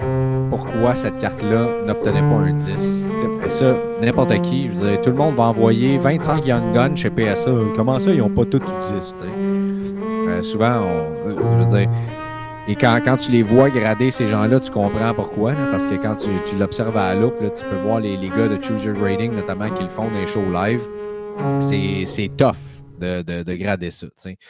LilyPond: \new Staff \with { instrumentName = "double bass" } { \time 4/4 \tempo 4 = 87 c4 c'4 ais4 d4 | g8 a8 ais4 f4 ais8 gis8 | g8 f8 dis8 f4 ais8 a8 g8~ | g8 fis4 g4 a4 ais8~ |
ais8 ais,4 dis'4 d'4 dis'8~ | dis'8 c'4 gis4 cis'4 gis8~ | gis8 ais4 c'4 cis'8 c'8 ais8 | gis8 fis8 gis2 cis4 | }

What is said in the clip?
pourquoi cette carte-là n'obtenait pas un 10. Et ça, n'importe qui, je veux dire, tout le monde va envoyer 25 Young Guns chez PSA. Comment ça, ils n'ont pas tous eu 10? Euh, souvent, on, je veux dire, et quand, tu les vois grader, ces gens-là, tu comprends pourquoi. parce que quand tu, l'observes à la loupe, tu peux voir les, les, gars de Choose Your Grading, notamment, qui le font dans les shows live. C'est tough de, de, grader ça.